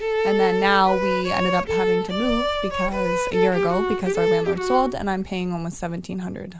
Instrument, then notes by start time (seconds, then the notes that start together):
violin
0.00 A4
0.85 B4
1.24 C#5
1.66 A4
2.10 D5
2.70 C#5
2.92 B4
3.32 A4
3.53 G4
3.70 F#4
4.05 G4
4.14 A4
4.45 G4
4.56 F#4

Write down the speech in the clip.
And then now we ended up having to move because a year ago because our landlord sold, and I'm paying almost 1700.